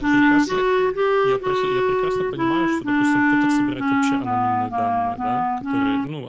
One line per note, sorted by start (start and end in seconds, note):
0.01 0.46 D4
0.46 0.93 F#4
0.94 1.40 G4
1.40 2.33 F#4
2.35 2.82 E4
2.83 3.76 D4
3.76 4.22 C#4
4.22 4.69 B3
4.69 5.16 A#3
5.16 5.61 B3
5.61 6.07 C#4